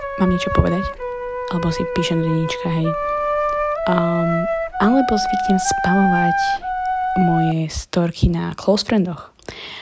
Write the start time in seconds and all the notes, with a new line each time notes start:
0.00 C#5
0.98 B4
2.83 D5
3.75 E5
4.71 F#5
5.63 G5
6.61 F#5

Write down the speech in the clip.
mám niečo povedať. Alebo si píšem do denníčka, hej. Um, alebo zvyknem spavovať moje storky na close friendoch.